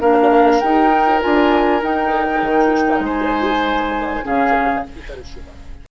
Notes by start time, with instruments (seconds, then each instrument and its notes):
0.00 bassoon A#3, clarinet D4, oboe A#4, flute F5
0.60 clarinet D#4, bassoon D#4, flute G5
1.20 bassoon D4, clarinet F4, flute G#5
1.82 bassoon D#4, clarinet D#4, flute G5
2.42 bassoon D#3
2.99 bassoon G#3, oboe C5, flute G#5
4.22 bassoon C#3, clarinet C#4, oboe G#4, flute F5